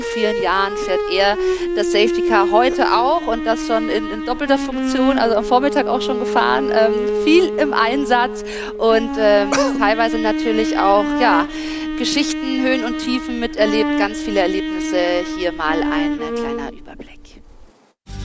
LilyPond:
\new Staff \with { instrumentName = "viola" } { \time 4/4 \tempo 4 = 115 ais'4 gis'4. fis'8 f'4~ | f'2 dis'2~ | dis'8 cis'8 c'4 gis2~ | gis1~ |
gis4 cis'2 dis'4~ | dis'4 d'4 dis'2~ | dis'2 d'4 dis'4~ | dis'2 d'4 ais4 | }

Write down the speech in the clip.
vielen Jahren fährt er das Safety Car heute auch und das schon in, in doppelter Funktion, also am Vormittag auch schon gefahren, ähm, viel im Einsatz und ähm, teilweise natürlich auch ja Geschichten, Höhen und Tiefen miterlebt, ganz viele Erlebnisse. Hier mal ein kleiner Überblick.